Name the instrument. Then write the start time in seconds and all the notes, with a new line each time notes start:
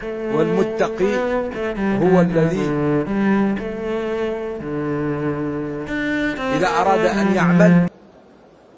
cello
0.01 A3
1.00 B3
1.54 A3
1.75 G3
2.04 F3
2.31 E3
2.54 D3
3.06 G3
3.58 A3
4.60 D3
5.87 D4
6.37 C4
6.61 A#3
6.85 A3
7.11 G3
7.39 F3